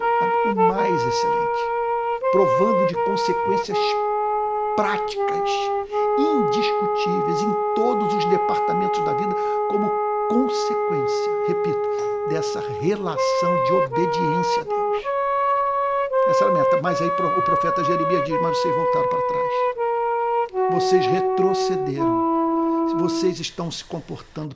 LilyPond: \new Staff \with { instrumentName = "saxophone" } { \time 4/4 \tempo 4 = 82 ais'8. a'16 ais'2 c''4 | ais'4 gis'2 g'4 | gis'1~ | gis'1~ |
gis'2 c''4 ais'4 | gis'8 cis''4. c''4 cis''4~ | cis''4 b'2 ais'4 | fis'2 e'2 | }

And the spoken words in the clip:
o mais excelente, provando de consequências práticas, indiscutíveis em todos os departamentos da vida, como consequência, repito, dessa relação de obediência a Deus. Essa era a meta. Mas aí o profeta Jeremias diz: Mas vocês voltaram para trás. Vocês retrocederam vocês estão se comportando